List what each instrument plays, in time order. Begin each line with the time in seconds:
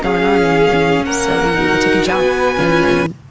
0.00 viola C#4, cello C#4, violin G#4 F5
1.04 cello A#3, violin A#4 F#5
1.53 cello D#4, viola F#4
2.06 cello B3, violin B4 G#5
2.56 cello C#4, viola F4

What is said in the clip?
going on, and, and so we, we took a jump and, and